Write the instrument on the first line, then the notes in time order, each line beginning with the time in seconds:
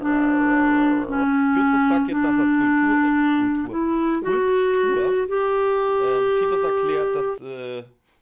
clarinet
0.00 D4
1.06 C#4
2.10 D4
3.69 E4
4.22 F#4
5.27 G4